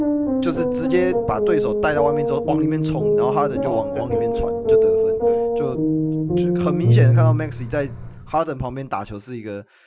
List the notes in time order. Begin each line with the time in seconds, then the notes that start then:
0.00 D4
0.26 C4
0.55 B3
0.83 C4
1.11 A#3
1.35 G#3
1.94 A#3
2.44 D#3
2.98 G#3
3.54 C#4
4.09 A#3
4.64 A3
5.20 A#3
5.73 D#3
6.28 F3
6.83 A#2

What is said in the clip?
就是直接把对手带到外面之后往里面冲，然后 Harden 就往、哦、往里面传就得分，对，就 就很明显的看到 Maxey 在 Harden 旁边打球是一个，